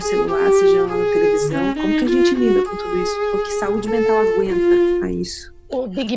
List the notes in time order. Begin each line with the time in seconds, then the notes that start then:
0.00 G#4
0.28 G4
0.89 G#4
1.52 C#4
1.76 D#4
2.06 F4
2.35 F#4
2.65 G#4
3.86 A4
4.49 F4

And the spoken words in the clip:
celular, seja ela na televisão, como que a gente lida com tudo isso? Que saúde mental aguenta a isso? O Big